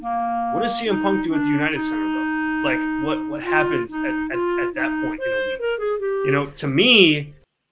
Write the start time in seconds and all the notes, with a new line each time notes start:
0.00 A#3
0.86 D#4
1.28 D4
1.72 D#4
3.43 F4
3.88 D#4
4.30 F4
4.73 D#4
5.17 C5
5.59 A#4
5.78 G#4
5.99 G4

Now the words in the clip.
What does CM Punk do at the United Center though? Like, what what happens at at, at that point in a week? You know, to me,